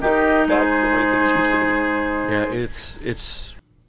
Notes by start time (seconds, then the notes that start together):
0.00 D#3 D#4 G4 D#5
0.46 G#3 G#4 C5